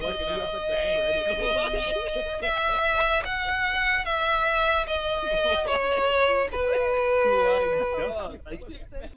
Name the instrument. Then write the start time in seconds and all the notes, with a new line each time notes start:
violin
0.00 D#5
2.42 E5
3.24 F#5
4.05 E5
4.87 D#5
5.67 C#5
6.52 B4